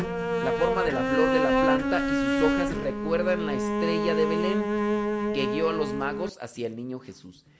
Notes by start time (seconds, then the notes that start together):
0.00 A#3
0.91 C4
1.80 C#4
2.72 G#3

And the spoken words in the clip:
la forma de la flor de la planta y sus hojas recuerdan la estrella de Belén que guió a los magos hacia el niño Jesús.